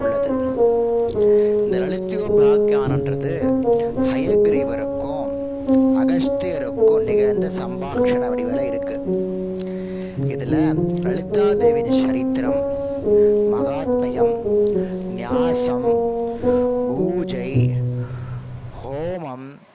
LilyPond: \new Staff \with { instrumentName = "tuba" } { \time 4/4 \tempo 4 = 106 cis'8 c'8 ais4 gis4 fis4 | gis4 cis4 c'8 ais8 c'8 gis8 | cis'2 c'4 cis'4 | a8 gis8 fis4 b4 cis'4 |
fis2 cis8 dis8 f8 fis8 | gis8 ais8 c'4 cis'4 gis4 | cis'8 b8 ais8 gis8 fis4 b4 | ais4 b4 fis4 b,4 | }